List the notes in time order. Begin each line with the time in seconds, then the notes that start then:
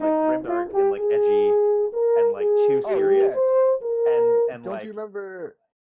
0.00 D#4
0.47 F4
0.73 G4
0.97 G#4
1.92 A#4
2.36 G#4
2.86 G4
3.33 C5
3.81 A#4